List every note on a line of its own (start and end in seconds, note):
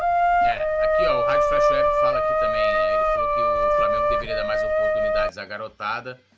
0.00 0.53 F5
0.56 1.08 D#5
1.08 2.12 D5
2.12 3.17 D#5
3.17 4.22 D5
4.26 5.29 D#5